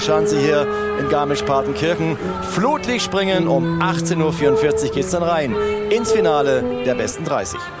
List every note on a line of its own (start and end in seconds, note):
0.00 2.18 G#3
2.21 3.30 F#3
3.30 4.38 E3
4.38 4.93 A3
4.93 5.47 F#3
5.48 6.03 G#3
6.05 6.59 A3
6.59 7.12 B3